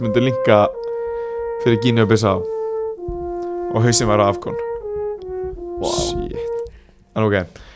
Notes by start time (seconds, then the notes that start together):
0.00 C5
0.73 A#4
2.23 A4
2.97 F4
4.43 A#4
4.80 G#4
5.18 F#4
5.56 F4
6.33 A#4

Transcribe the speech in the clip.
myndu linka fyrir Gínu og Bissá og hausinn var á afkon. Vá. Shit. En ok,